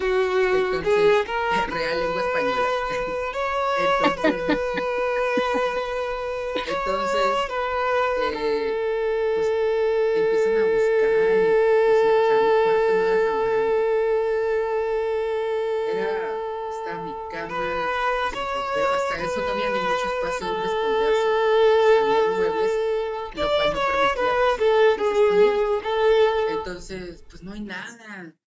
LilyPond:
\new Staff \with { instrumentName = "violin" } { \time 4/4 \tempo 4 = 72 fis'4 gis'8 ais'8 b'2 | cis''4 b'2. | cis''4 b'4 a'2~ | a'1~ |
a'1~ | a'4 b'4 cis''4 b'4~ | b'8 a'2.~ a'8 | d''8 cis''8 b'8 a'8 gis'4 a'4 | }